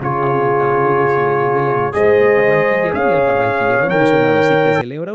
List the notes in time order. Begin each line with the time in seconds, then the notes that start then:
0.00 C#3 F4 G#4 C#5
1.92 G#3 G#4 C5 D#5
2.92 C#4 C#5 F5
3.89 D#3 A#4 G5